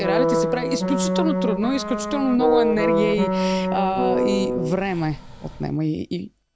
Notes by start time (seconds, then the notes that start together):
0.00 E3
0.79 F#3
1.60 G#3
2.38 D#3
2.75 E3
3.15 F#3
3.93 B2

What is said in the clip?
Реалити се прави изключително трудно, изключително много енергия и, а, и време отнема и, и,